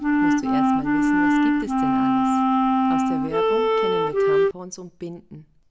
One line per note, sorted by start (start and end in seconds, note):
0.00 0.41 D4
0.41 0.82 C4
0.82 1.64 D4
1.66 3.30 C4
3.30 4.12 A4
4.12 4.51 G4